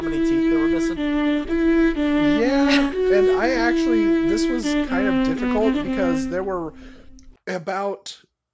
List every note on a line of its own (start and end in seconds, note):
0.00 0.96 E4
0.96 1.45 D4
1.48 1.95 E4
1.95 2.42 D4
2.42 2.91 C#4
2.92 3.41 F#4
3.41 4.63 E4
4.63 4.87 D4
4.87 5.36 C4
5.38 5.61 B3
5.61 5.73 C4
5.73 5.84 D4
5.84 6.33 C4